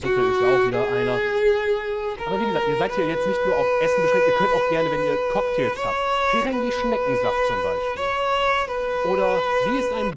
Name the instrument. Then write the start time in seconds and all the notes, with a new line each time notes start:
violin
0.04 F#4
0.72 G#4
2.18 A#4
2.89 B4
5.75 C#5
6.52 B4
7.96 C#5
8.67 B4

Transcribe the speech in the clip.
Suppe ist ja auch wieder einer. Aber wie gesagt, ihr seid hier jetzt nicht nur auf Essen beschränkt, ihr könnt auch gerne, wenn ihr Cocktails habt, Ferengi Schneckensaft zum Beispiel. Oder wie ist ein